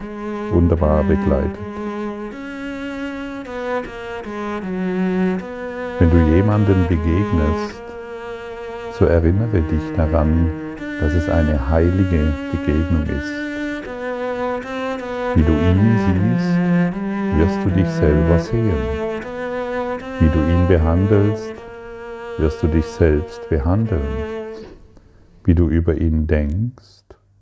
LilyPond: \new Staff \with { instrumentName = "cello" } { \time 4/4 \tempo 4 = 78 gis4 g4 gis4 cis'4~ | cis'8 b8 ais8 gis8 fis4 b4~ | b8 ais8 gis4 ais2 | dis2 d'4 cis'4~ |
cis'4 d'4 b4 c'8 b8 | a8 g8 f4 g4 e4 | a4 b4 c'4 a4 | ais2. a4 | }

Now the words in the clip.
wunderbar begleitet. Wenn du jemanden begegnest, so erinnere dich daran, dass es eine heilige Begegnung ist. Wie du ihn siehst, wirst du dich selber sehen. Wie du ihn behandelst, wirst du dich selbst behandeln. Wie du über ihn denkst,